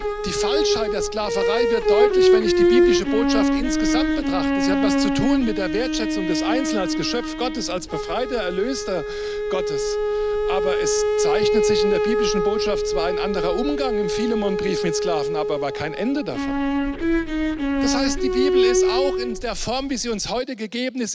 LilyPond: \new Staff \with { instrumentName = "viola" } { \time 4/4 \tempo 4 = 99 gis'2 ais'4 gis'8 fis'8 | f'4 cis'4 dis'4 cis'4~ | cis'4 dis'2.~ | dis'4 gis'2.~ |
gis'1~ | gis'1~ | gis'2. cis'4 | e'8 dis'8 cis'4 fis'2 | }